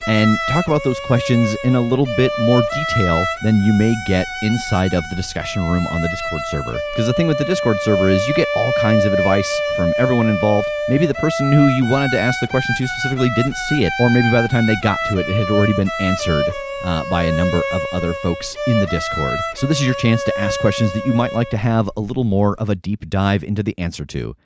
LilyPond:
\new Staff \with { instrumentName = "violin" } { \time 4/4 \tempo 4 = 89 e''4 cis''2 d''4 | e''4 fis''2. | e''2 d''2~ | d''1~ |
d''8 e''4 fis''4 g''8 fis''8 e''8 | fis''8 g''4 fis''8 e''8 d''4 e''8 | d''8 cis''2. d''8 | e''4 cis''2. | }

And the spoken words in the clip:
and talk about those questions in a little bit more detail than you may get inside of the discussion room on the Discord server. Because the thing with the Discord server is you get all kinds of advice from everyone involved. Maybe the person who you wanted to ask the question to specifically didn't see it, or maybe by the time they got to it, it had already been answered uh, by a number of other folks in the Discord. So, this is your chance to ask questions that you might like to have a little more of a deep dive into the answer to.